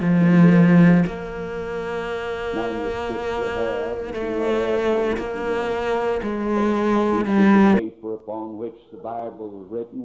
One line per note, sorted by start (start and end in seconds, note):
0.00 1.03 F3
1.06 4.13 A#3
4.13 5.16 A3
5.17 6.20 A#3
6.22 7.25 G#3
7.25 7.77 G3